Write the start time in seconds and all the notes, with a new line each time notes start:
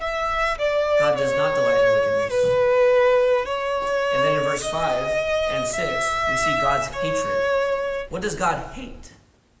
0.00 E5
0.58 D5
1.15 C#5
2.30 B4
3.45 C#5
4.60 D#5
5.73 E5
6.92 C#5